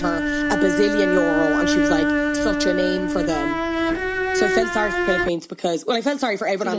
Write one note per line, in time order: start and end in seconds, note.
0.00 3.28 D4
3.28 3.94 E4
3.95 4.61 F#4
4.61 5.27 F4